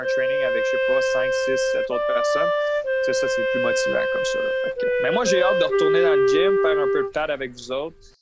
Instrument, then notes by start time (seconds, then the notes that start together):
clarinet
0.00 C5
1.89 D5
2.84 C5
4.75 B4
5.22 C5
5.69 G4